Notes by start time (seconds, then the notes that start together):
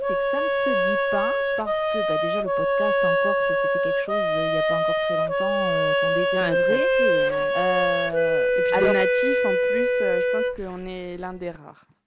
0.00 C#5
1.64 D#5
2.45 C#5
4.07 D#5
5.29 C#5
6.49 C5
7.30 C#5
8.12 B4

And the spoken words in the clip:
c'est que ça ne se dit pas parce que bah, déjà le podcast en Corse, c'était quelque chose euh, il n'y a pas encore très longtemps euh, qu'on découvrait. Euh, Et puis alors, les natifs, en plus, je pense qu'on est l'un des rares.